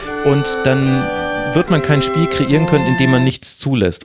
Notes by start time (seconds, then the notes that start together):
0.00 D4 A4 D5 F#5
0.41 C4
0.83 B3 D4 G5
1.64 C4 G4 C5 E5
2.48 F3 F4 A5
2.90 E4